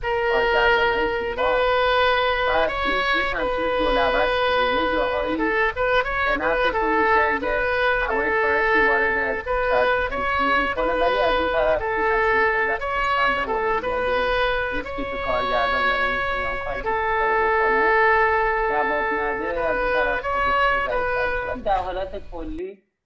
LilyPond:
\new Staff \with { instrumentName = "oboe" } { \time 4/4 \tempo 4 = 89 ais'2 b'2 | cis''4 b'2. | a'8 b'8 cis''8 b'8 a'4 b'4 | a'2 b'4 cis''4 |
b'4. a'4. cis''4 | a'8 b'4. cis''2~ | cis''4 a'2.~ | a'4 b'4 cis''4 b'4 | }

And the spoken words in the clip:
کارگردان های فیلم ها و این یه شمشیر دولبه دیگه. یه جاهایی به نفعشون میشه یه هوای فرشی وارد شاید MCU می‌کنه ولی از اون طرف این شمشیر می‌تونه دست خوش رو هم ببره دیگه. اگه اون ریسکی که کارگردان داره می‌کنه یا اون کاری که دوست داره بکنه جواب نده از اون طرف خب یه خود ضعیفتر میشه. ولی در حالت کلی